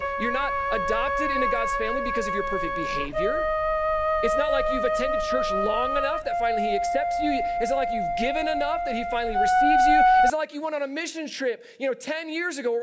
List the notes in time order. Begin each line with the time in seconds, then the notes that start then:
0.00 C#5
3.12 D#5
6.22 F5
9.32 F#5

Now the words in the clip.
you're not adopted into God's family because of your perfect behavior. It's not like you've attended church long enough that finally he accepts you. It's not like you've given enough that he finally receives you. It's not like you went on a mission trip, you know, 10 years ago or,